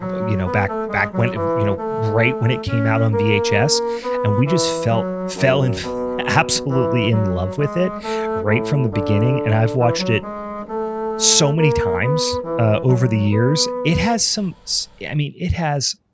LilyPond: \new Staff \with { instrumentName = "bassoon" } { \time 4/4 \tempo 4 = 135 fis4 b8 a8 gis8 fis8 e4 | a2 cis'4 ais4~ | ais4 b4 e4 fis4 | fis,4 b,2 e4 |
fis4 gis4 a4 a,4 | d2 e8 fis8 gis4 | a2 ais4 b4 | e4 fis4 b2 | }